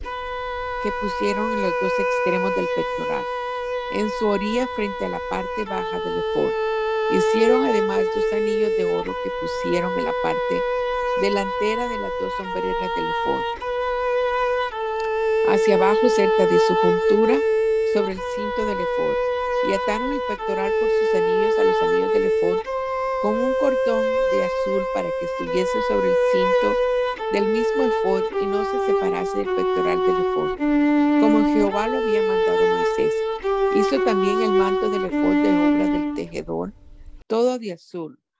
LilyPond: \new Staff \with { instrumentName = "violin" } { \time 4/4 \tempo 4 = 53 b'1~ | b'4 a'2. | b'2. ais'4 | b'4 a'2. |
b'2 a'2 | c''2~ c''8 b'4. | a'4 g'4 fis'4 d'4 | a'4. g'8 fis'4 d'4 | }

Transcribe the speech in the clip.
que pusieron en los dos extremos del pectoral, en su orilla frente a la parte baja del efod. Hicieron además dos anillos de oro que pusieron en la parte delantera de las dos sombreras del efod. Hacia abajo, cerca de su juntura, sobre el cinto del efod. Y ataron el pectoral por sus anillos a los anillos del efod con un cordón de azul para que estuviese sobre el cinto del mismo efod y no se separase del pectoral del efod, como Jehová lo había mandado a Moisés. Hizo también el manto del efod de obra del tejedor todo de azul,